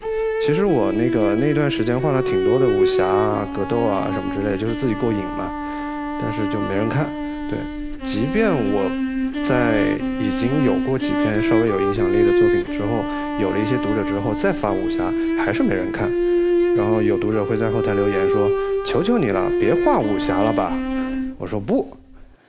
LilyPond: \new Staff \with { instrumentName = "viola" } { \time 4/4 \tempo 4 = 90 a'4 e'2 fis'4~ | fis'4 cis'2 d'4~ | d'1 | c'2 d'4 c'4~ |
c'8 d'8 e'8 g'8 f'4 d'4~ | d'2 e'2 | f'2 g'2~ | g'4 f'4 d'4 c'4 | }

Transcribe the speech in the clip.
其实我那个那段时间画了挺多的武侠啊、格斗啊什么之类的，就是自己过瘾嘛。但是就没人看。对，即便我在已经有过几篇稍微有影响力的作品之后，有了一些读者之后，再发武侠，还是没人看。然后有读者会在后台留言说：“求求你了，别画武侠了吧。”我说不。